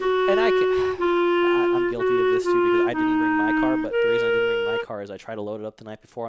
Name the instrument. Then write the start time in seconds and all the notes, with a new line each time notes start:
clarinet
0.00 F#4
0.97 F4
1.96 F#4
2.42 F4
2.90 D#4
3.89 A#4